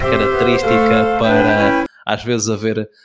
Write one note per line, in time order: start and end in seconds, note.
0.00 0.31 C4
0.00 0.61 G4
0.00 1.22 C5
0.00 0.59 E5
0.32 0.63 B3
0.61 1.25 A3
0.61 1.24 A4
0.61 1.22 F5
1.22 1.56 B3
1.22 1.55 D4
1.22 1.85 B4
1.22 1.85 G5
1.55 1.86 C#4
1.55 1.86 E4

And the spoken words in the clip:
característica para às vezes haver,